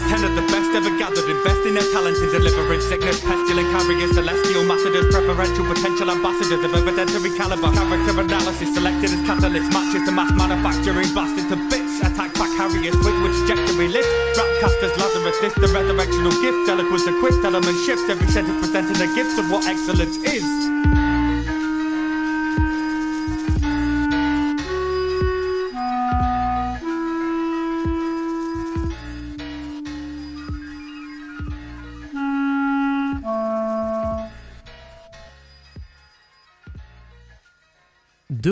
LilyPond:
\new Staff \with { instrumentName = "clarinet" } { \time 4/4 \tempo 4 = 56 e'4 g'2 f'4 | g'4 f'2 e'4 | d'2.~ d'8 e'8 | f'4 ais'4 a'8 g'8 f'4~ |
f'4 dis'2 d'4 | dis'2 d'4 fis'4 | b4 e'2 d'4~ | d'2 cis'4 a4 | }